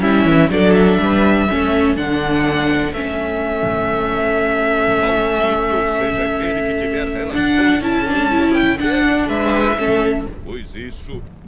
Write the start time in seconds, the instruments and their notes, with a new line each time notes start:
0.00 cello G3, viola C#4, violin E4 E5
0.25 cello E3
0.49 cello F#3, viola D4, violin A4 D5
0.73 violin E5
0.98 cello G3, violin B4
1.49 cello A3, viola C#4, violin A4
1.96 cello D3, viola D4, violin F#5
2.92 cello A3, viola C#4, violin E5
7.33 cello D4, viola D4, violin F#5
7.80 cello C#4, viola E4, violin A5
8.07 viola D4
8.30 viola E4
8.53 violin G5
8.77 viola D4, cello D4, violin F#5
9.28 cello G#3, violin B4 E5
9.77 cello A3, viola C#4, violin A4